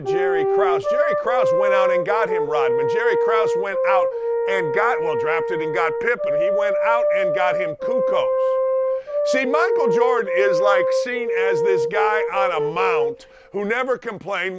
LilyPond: \new Staff \with { instrumentName = "horn" } { \time 4/4 \tempo 4 = 146 g'2 d''4 c''4~ | c''4 ais'8 a'8 ais'2~ | ais'4 c''4 ais'2~ | ais'2. d''4~ |
d''2. c''4~ | c''2 d''4 ais'4~ | ais'4 c''2 ais'4~ | ais'4 a'8 ais'8 c''8 a'8 ais'4 | }